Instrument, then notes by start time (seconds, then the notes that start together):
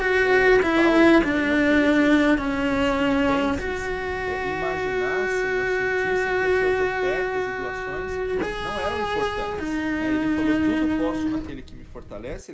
cello
0.00 F#4
0.62 E4
1.23 D4
2.38 C#4
3.58 F#4
8.42 G#4
9.59 D#4